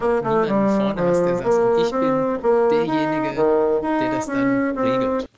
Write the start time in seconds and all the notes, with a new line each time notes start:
0.00 A#3
0.23 A3
0.47 G3
0.95 F3
1.43 A#3
1.90 C4
2.42 A#3
2.85 D#4
3.35 D#3
3.81 D#4
4.26 C#4
4.75 C4